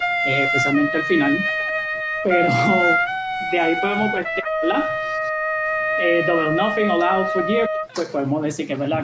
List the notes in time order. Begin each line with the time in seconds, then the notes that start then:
0.00 F5
0.73 D#5
2.29 F5
3.06 F#5
4.24 E5
4.44 D#5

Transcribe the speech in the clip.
eh, especialmente al final. Pero de ahí podemos, pues, ¿verdad? Eh, Double Nothing, All Out for Year, pues podemos decir que, ¿verdad?